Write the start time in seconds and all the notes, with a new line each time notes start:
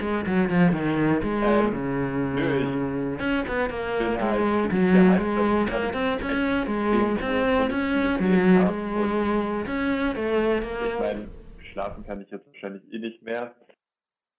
0.00 G#3
0.26 F#3
0.49 F3
0.72 D#3
1.23 G#3
1.72 C#3
3.19 C#4
3.47 B3
3.69 A#3
4.20 G#3
4.71 F#3
5.17 G#3
5.68 A#3
5.93 C4
6.21 C#4
6.66 G#3
7.21 C4
7.70 C#4
8.19 F#3
8.66 G#3
9.66 C#4
10.15 A3
10.62 A#3